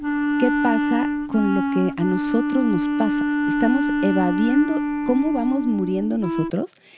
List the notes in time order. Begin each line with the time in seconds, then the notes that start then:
0.00 D4
1.29 C#4
1.96 D4
6.19 E4